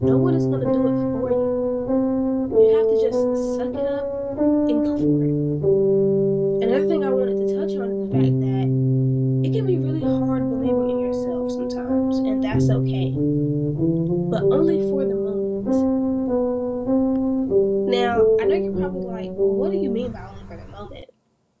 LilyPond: \new Staff \with { instrumentName = "tuba" } { \time 4/4 \tempo 4 = 96 c4 c'4 b4 c'4 | a4 b4 cis'4 d'4 | d4 g2.~ | g4 c2. |
c'4 b2 c'4 | c4 d4 e8 f8 g4~ | g4 c'4 b4 c'4 | g4 a8 g8 fis4 g4 | }